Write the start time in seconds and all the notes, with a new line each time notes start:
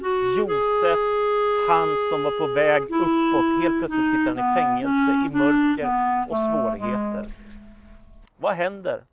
0.00 F#4
0.45 G#4
2.89 E4
3.87 D#4
4.34 B3
4.81 C#4
5.30 D4
5.79 B3
6.28 A3
6.77 G#3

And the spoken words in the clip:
Josef, han som var på väg uppåt, helt plötsligt sitter han i fängelse i mörker och svårigheter. Vad händer?